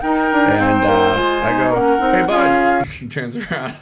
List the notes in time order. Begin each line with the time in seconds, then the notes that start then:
0.00 D#4 A#4 G5
0.32 D4
0.58 C4 C5
0.86 A#3
1.13 G#3 F4 G#5
1.44 D#4
1.69 A#3 C#4 A#4 F#5
1.98 C4 D#4
2.27 C#4 F4 G#4 F5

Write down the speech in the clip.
And uh, I go, hey, bud. He turns around.